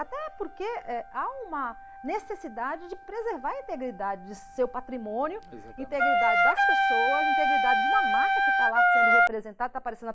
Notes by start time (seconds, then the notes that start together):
0.00 G5
5.99 F5
6.56 G5
8.75 F5